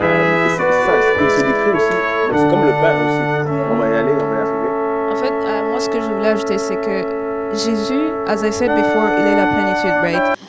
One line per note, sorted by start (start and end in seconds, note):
0.00 0.57 E3
0.00 0.57 G#4
0.00 1.71 B4
0.00 0.58 E5
0.57 0.86 B3
0.57 1.15 F#4
0.57 1.73 D5
0.87 1.16 A3
1.16 1.73 G#3
1.16 2.29 E4
1.73 2.31 A3
1.73 9.81 A4
1.73 2.31 C#5
2.29 3.47 D3
2.29 3.44 D4
2.29 3.45 F#5
3.45 8.66 A3
3.45 8.66 C#4
3.45 8.64 E5
8.66 10.10 D4
8.66 10.34 D4
8.66 10.10 F#5
9.82 10.11 D5
10.11 10.34 E4
10.11 10.34 C#5
10.11 10.34 G5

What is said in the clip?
Euh, et c'est c'est ça. Et il se décrit aussi. Bon, c'est comme le pain aussi. On va y aller, on va y arriver. En fait, euh, moi, ce que je voulais ajouter, c'est que Jésus, as I said before, il est la plénitude, right?